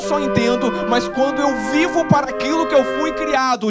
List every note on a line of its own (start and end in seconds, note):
0.00 1.11 G3
0.00 0.57 G4
0.00 1.10 B4
0.00 1.14 D5
0.57 1.13 F4
1.10 2.25 C3
1.10 2.28 D#4
1.10 2.24 G4
1.10 2.28 C5
2.25 3.36 C4
2.25 2.83 G#4
2.25 3.36 C5
2.25 3.36 D#5
2.83 3.10 G4
3.10 3.36 G#4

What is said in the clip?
só entendo, mas quando eu vivo para aquilo que eu fui criado,